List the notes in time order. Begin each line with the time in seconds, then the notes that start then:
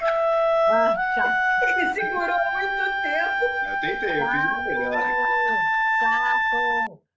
0.00 E5
0.95 F#5
1.98 G5
4.92 A5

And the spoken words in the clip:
Ah, chato. Ele segurou muito tempo. Eu tentei, eu fiz o melhor. Chato.